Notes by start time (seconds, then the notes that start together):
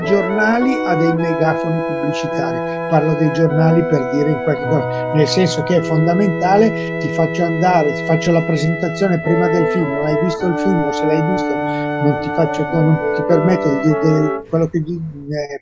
0.00 C#4 E4 A4 E5
0.29 F#5
0.59 D#4 F#4 B4
1.15 E4 G#5
2.29 E3
3.48 B3 F#5
4.62 B2 D#4
5.75 E3 G#4 E5
9.23 C#4 A4
9.56 B3
9.80 C#4 E4
10.11 A3
10.39 D4 F#5
11.54 D3
12.17 D4
12.39 C#4
12.70 B3 B4
13.00 A3
13.27 G3 E5
13.85 A3 C#4 A4
14.13 G4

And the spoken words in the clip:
giornali a dei megafoni pubblicitari. Parlo dei giornali per dire in qualche cosa, nel senso che è fondamentale, ti faccio andare, ti faccio la presentazione prima del film, non hai visto il film o se l'hai visto non ti, faccio, non ti permetto di dire quello che eh,